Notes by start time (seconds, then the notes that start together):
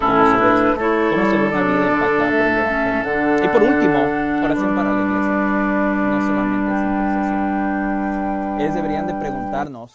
0.00 A2 C#4 E4 A4
0.38 D4 B4
0.74 A3 E4 A4 C#5
1.15 G3
1.50 F#3 D4 D5
1.90 D3
2.28 A3 E5
2.68 C#4
3.03 D3 D4 F#5
4.53 G3 B4 D5
6.63 G5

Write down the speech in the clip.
cómo se ve esto, cómo se ve una vida impactada por el Evangelio. Y por último, oración para la iglesia. Y no solamente es intercesión. Es deberían de preguntarnos